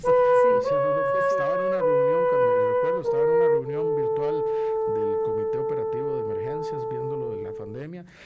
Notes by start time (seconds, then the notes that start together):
0.03 B4
0.64 C#5
1.80 B4
3.04 A#4
3.64 A4